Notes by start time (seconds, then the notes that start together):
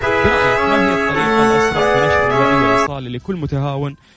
0.01 E4 G#4 B4 E5
0.30 D#4
0.56 C#4 C#5
1.13 A3 A4 F#5
1.74 B3 G#4 D5
2.29 C#4 C#5 E5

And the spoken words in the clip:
برأيك ما هي الطريقة الأسرع في نشر الوعي وإيصاله لكل متهاون